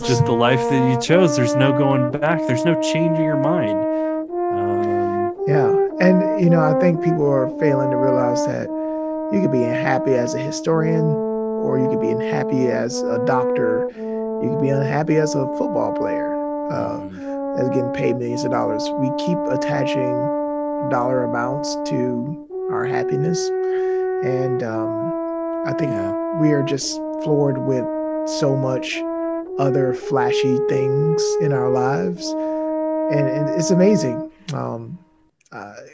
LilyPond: \new Staff \with { instrumentName = "horn" } { \time 4/4 \tempo 4 = 56 ais4 d'4 dis'2 | f'4 g'8 dis'8 c'8 f'16 dis'16 d'4 | dis'2 a2 | b4 a4 d'2 |
cis'4 d'2.~ | d'4 fis'2 e'4~ | e'4 dis'2 e'8 fis'8 | gis'2 dis'2 | }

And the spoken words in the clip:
It's just the life that you chose. There's no going back. There's no changing your mind. Um, yeah, and you know, I think people are failing to realize that you could be happy as a historian, or you could be unhappy as a doctor. You could be unhappy as a football player uh, mm-hmm. that's getting paid millions of dollars. We keep attaching dollar amounts to our happiness, and um, I think yeah. we are just floored with so much other flashy things in our lives and, and it's amazing um uh,